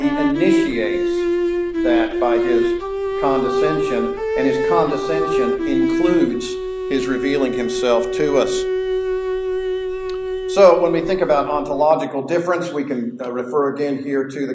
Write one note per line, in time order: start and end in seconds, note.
0.00 0.34 D4
0.34 0.69 E4
0.71 1.73 F4
1.73 2.08 E4
2.12 2.79 F4
2.79 4.17 G4
4.17 4.87 A4
4.89 5.58 G4
5.58 6.28 E4
6.29 11.84 F#4